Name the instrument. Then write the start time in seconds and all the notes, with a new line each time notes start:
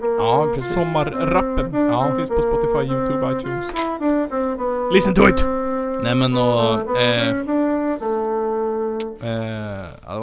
bassoon
0.00 A#3
0.59 F4
1.12 C4
1.72 D4
1.98 C4
2.29 A#3
2.87 C4
3.43 F4
3.72 E4
3.99 D4
4.30 C4
4.57 B3
5.15 C4
6.31 B3
6.56 A3
6.85 B3
7.16 C#4
7.45 D4
7.99 A3